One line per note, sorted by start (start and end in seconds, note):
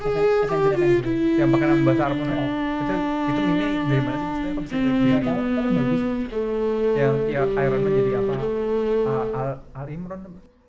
0.00 0.48 G#4
0.48 0.75 G4
0.75 1.01 F4
1.04 2.05 E4
2.05 4.68 D4
4.71 5.22 C4
5.22 6.27 B3
6.31 7.36 A3
7.37 8.38 G3
8.38 9.44 A3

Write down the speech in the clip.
Aven- Avenger Avenger Yang pakai nama bahasa Arab mana? Oh. Itu itu meme dari mana sih maksudnya? Kok bisa kayak jadi nggak gitu? tahu tapi bagus sih Yang ya Iron Man jadi apa? A- Al Al Imron apa?